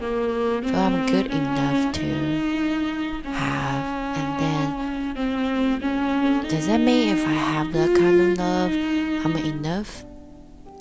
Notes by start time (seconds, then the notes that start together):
0.00 A#3
0.62 C4
1.29 C#4
1.93 D#4
3.24 C#4
5.15 C4
5.80 C#4
6.43 D#4
7.73 F4
8.38 D#4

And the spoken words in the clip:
feel I'm good enough to have. And then, does that mean if I have that kind of love, I'm enough?